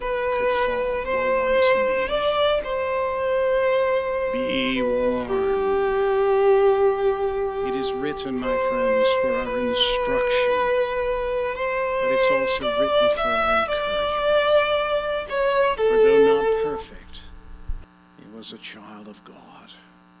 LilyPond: \new Staff \with { instrumentName = "violin" } { \time 4/4 \tempo 4 = 114 b'2 c''2 | d''4 c''2.~ | c''4 b'4 g'2~ | g'1 |
c''2 b'2~ | b'2 c''2 | d''4 e''4 d''2~ | d''4 cis''4 a'2 | }